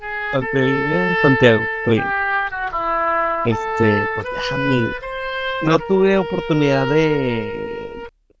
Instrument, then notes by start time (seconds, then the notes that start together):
oboe
0.00 G#4
0.41 A4
1.95 G4
2.50 F#4
2.71 E4
3.50 A4
4.23 B4
5.01 C5
5.78 A#4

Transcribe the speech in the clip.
Ok, eh, Santiago, güey. Este, pues ya, No tuve oportunidad de,